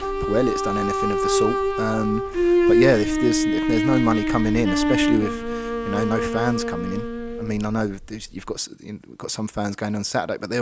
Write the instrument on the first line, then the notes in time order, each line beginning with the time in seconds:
viola
0.00 G4
2.34 F4
2.92 D#4
4.64 D4
5.21 A#3